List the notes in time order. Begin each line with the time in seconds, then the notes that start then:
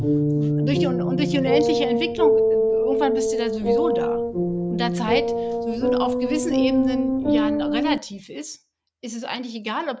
0.00 D3
0.73 F3
1.45 A#3
2.16 A3
3.64 A#3
4.33 F3
5.07 A#3
5.81 B3
6.50 C4
7.24 D4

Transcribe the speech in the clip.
durch die, und durch die unendliche Entwicklung, irgendwann bist du da sowieso da. Und da Zeit sowieso auf gewissen Ebenen ja relativ ist, ist es eigentlich egal, ob